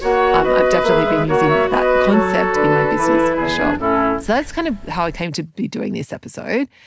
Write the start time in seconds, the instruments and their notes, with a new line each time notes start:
0.00 bassoon A#3, clarinet F#4, oboe C#5, flute F#5
0.43 bassoon B3, oboe B4, flute D#5
0.82 bassoon A#3, clarinet G#4, flute E5
1.04 bassoon G#3
1.26 bassoon A#3, clarinet F#4, oboe C#5, flute F#5
1.48 flute E5
1.69 bassoon B3, oboe B4, flute D#5
2.11 bassoon F#3, oboe A4, flute C#5
2.53 bassoon D3, flute B4
2.95 bassoon E3, clarinet E4
3.36 bassoon E2, oboe G#4
3.57 clarinet D4
3.78 bassoon A2, clarinet C#4, oboe E4, flute A4